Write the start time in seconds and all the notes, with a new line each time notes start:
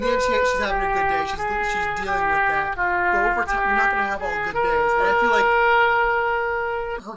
0.00 B4
0.68 G4
1.37 G#4
2.06 G4
2.76 F4
3.46 G4
4.19 G#4
4.54 A#4